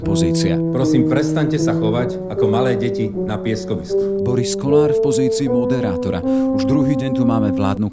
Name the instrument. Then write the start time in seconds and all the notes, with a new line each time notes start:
tuba
0.01 E3
0.79 D#3
1.57 E3
1.96 F#3
2.35 G3
3.15 F#3
3.88 G3
4.67 A3
5.46 B3
6.21 C4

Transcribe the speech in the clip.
pozícia. Prosím, prestante sa chovať ako malé deti na pieskovisku. Boris Kolár v pozícii moderátora. Už druhý deň tu máme vládnu